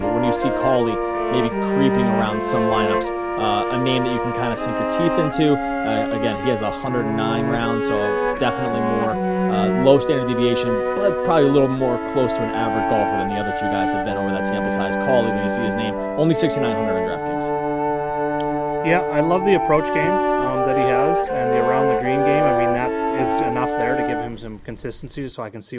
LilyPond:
<<
  \new Staff \with { instrumentName = "flute" } { \time 4/4 \tempo 4 = 79 ais'8 c''8 d''4 dis''4 c''4 | d''2 dis''4 f''4 | cis''2 gis''4 fis''4~ | fis''8 e''8 dis''2~ dis''8 e''8~ |
e''8 g''4 fis''4 g''4.~ | g''4 e''4. fis''4.~ | fis''4. g''8 a''4 g''4 | fis''4 g''4 a''8 g''8 fis''4 | }
  \new Staff \with { instrumentName = "flute" } { \time 4/4 f'4 ais'2 c''4 | ais'2 gis'2~ | gis'2 cis''2 | b'8 ais'8 b'2~ b'8 a'8~ |
a'2~ a'8 b'4.~ | b'4. a'2~ a'8~ | a'2 d''2 | c''4 d''4 a'2 | }
  \new Staff \with { instrumentName = "horn" } { \time 4/4 d'8 dis'8 f'4 g'4 f'4~ | f'2 dis'4 cis'4~ | cis'4 e'4 gis'4 cis'4 | fis'2.~ fis'8 e'8~ |
e'4. d'2~ d'8~ | d'4. cis'4 d'4.~ | d'4. e'8 fis'4 g'4 | a'4 g'8 f'8 e'4 d'4 | }
  \new Staff \with { instrumentName = "cello" } { \time 4/4 ais4. a8 g4 a4 | ais2 c'4 cis'4~ | cis'4 cis4 cis'8 b8 ais8 gis8 | fis4 b2~ b8 cis'8~ |
cis'4. d'4 g4.~ | g4. a4 d4.~ | d2 d'4 ais4 | a4 b4 cis'4 d'4 | }
>>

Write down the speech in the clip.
But when you see Cauley maybe creeping around some lineups, uh, a name that you can kind of sink your teeth into. Uh, again, he has a 109 rounds, so definitely more uh, low standard deviation, but probably a little more close to an average golfer than the other two guys have been over that sample size. Cauley, when you see his name, only 6,900 on DraftKings. Yeah, I love the approach game um, that he has and the around the green game. I mean, that is enough there to give him some consistency, so I can see